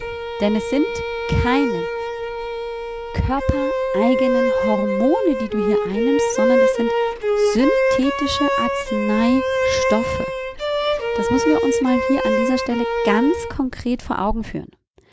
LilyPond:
\new Staff \with { instrumentName = "violin" } { \time 4/4 \tempo 4 = 142 ais'1~ | ais'1 | c''1~ | c''4 gis'4 ais'4 c''4 |
ais'4 gis'4 c''4 cis''4~ | cis''4 c''2.~ | c''4 d''4 ais'2 | c''2 ais'2 | }